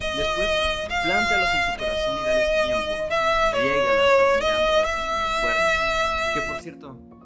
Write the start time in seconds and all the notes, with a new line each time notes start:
0.00 D#5
0.89 F5
1.78 D#5
3.10 E5
3.53 C#5
4.40 D#5
4.84 E5